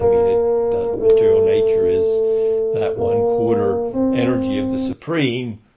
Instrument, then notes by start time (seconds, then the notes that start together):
tuba
0.00 A#3
0.99 A3
2.98 A#3
3.93 C4